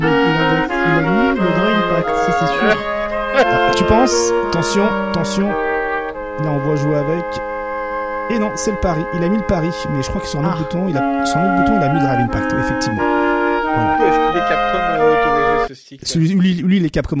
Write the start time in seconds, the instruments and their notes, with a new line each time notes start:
0.00 bassoon A#3, clarinet C#4, oboe A#4, flute F#5
0.36 bassoon C4, clarinet D#4
0.68 bassoon C#4, clarinet F4, oboe G#4, flute F5
1.02 clarinet F#4, oboe A#4
1.34 bassoon F#3, clarinet G#4, oboe C5, flute D#5
1.71 bassoon F3
2.03 bassoon D#3, oboe C#5, flute F5
2.37 bassoon C#3
2.57 flute F#5
2.73 bassoon G#3, flute D#5
3.10 oboe C5
3.39 bassoon A3, clarinet F4, flute F5
3.78 flute D#5
4.08 bassoon A#3, oboe A#4, flute C#5
4.41 bassoon G#3
4.75 bassoon G3, clarinet D#4
5.44 bassoon D#3, oboe G4
6.12 bassoon G#3, oboe G#4, flute C5
10.91 clarinet C#4, bassoon C#4, flute F5
11.92 flute G5
12.26 bassoon C4, clarinet D#4, flute G#5
12.95 bassoon D4, clarinet F4, oboe A#4
13.62 bassoon D#4, clarinet D#4, flute G5
13.98 bassoon A#3, oboe D#5
14.32 bassoon G#3, clarinet C5, flute F5
14.97 bassoon A#3, clarinet A#4, oboe D5
15.33 clarinet G#4